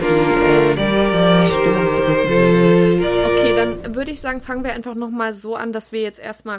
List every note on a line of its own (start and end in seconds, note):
0.00 0.38 A#3
0.00 0.75 D4
0.00 0.76 F4
0.00 0.75 A#4
0.39 0.76 A3
0.75 1.12 G3
0.75 2.25 G4
0.75 2.27 A#4
0.75 1.50 D5
1.12 1.49 F3
1.50 2.26 D#3
1.50 3.00 C5
2.26 3.00 F3
2.26 3.79 F4
2.26 2.98 A4
2.98 3.75 A#2
2.98 3.73 A#4
2.98 3.76 D5